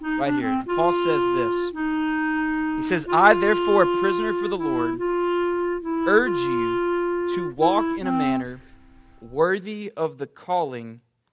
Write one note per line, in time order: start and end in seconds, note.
0.00 0.22 D#4
0.23 0.40 D4
0.40 0.62 C4
0.66 1.72 F4
1.72 3.01 D#4
3.05 4.56 F4
4.56 4.97 E4
4.97 5.81 F4
5.81 6.22 E4
6.22 7.52 F4
7.58 7.99 E4
7.99 8.43 C4